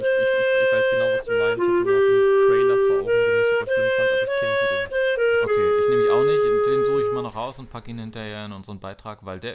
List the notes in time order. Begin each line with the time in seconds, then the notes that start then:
0.00 C5
1.26 A#4
1.57 F4
1.84 G4
3.04 A#4
3.66 C5
4.26 C#5
4.90 C5
5.17 A#4
5.46 G#4